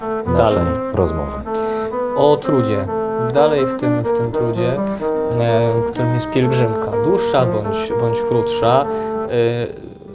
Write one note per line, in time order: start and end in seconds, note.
0.00 0.23 A3
0.25 0.49 B3
0.49 0.94 C4
0.94 1.42 G#3
1.44 1.90 A3
1.90 2.37 B3
2.43 2.86 C4
2.86 3.33 A3
3.34 3.56 A#3
3.56 3.80 C4
3.80 4.03 D4
4.03 4.27 A#3
4.32 4.54 D#3
4.54 4.75 F3
4.75 4.98 G3
4.98 5.46 D#3
5.46 5.93 A#3
5.95 6.41 D#4
6.41 6.89 A3
6.90 7.37 A#3
7.37 7.61 F3
7.63 7.86 A3
7.88 8.81 A#3
8.81 9.29 A3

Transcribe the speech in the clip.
naszą Dalej. rozmowę. o trudzie. Dalej w tym, w tym trudzie, e, którym jest pielgrzymka, dłuższa bądź, bądź krótsza, e,